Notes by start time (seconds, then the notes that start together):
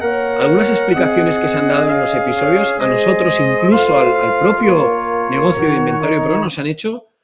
0.00 A#3 A#4 C#5 F#5
0.92 C4 G#4 D#5
1.86 C#4 F5
2.34 C#5
2.77 G#3 C5 D#5
3.71 A3 F4 F5
4.61 A#3 A#4 C#5
5.56 D#3 F#4
6.01 D#4